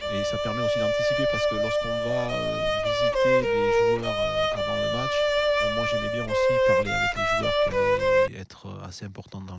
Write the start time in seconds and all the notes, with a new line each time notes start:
0.00 D5
2.28 D#5
2.85 D5
3.14 C5
3.42 A#4
4.03 D#5
4.56 D5
6.28 C5
6.85 F5
7.16 E5
7.42 D5
7.71 B4
7.99 C5